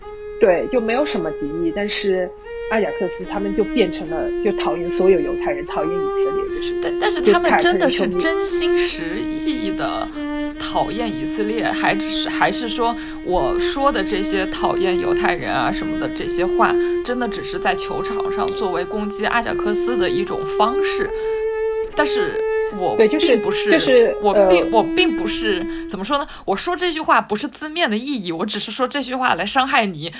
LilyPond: \new Staff \with { instrumentName = "viola" } { \time 4/4 \tempo 4 = 74 gis'2. ais'4 | dis'4 f'2 g'4 | f'2 g'8 f'8 dis'4~ | dis'8 d'8 dis'2.~ |
dis'8 f'8 dis'4 f'4 dis'4 | f'4 g'2. | f'4 g'4 a'4 gis'8 a'8 | gis'2 e'2 | }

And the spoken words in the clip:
对就没有什么敌意，但是阿贾克斯他们就变成了就讨厌所有犹太人，讨厌以色列，就是但但是他们真的是真心实意的。讨厌以色列，还是还是说我说的这些讨厌犹太人啊什么的这些话，真的只是在球场上作为攻击阿贾克斯的一种方式？但是我并不是，就是我并我并不是怎么说呢？我说这句话不是字面的意义，我只是说这句话来伤害你。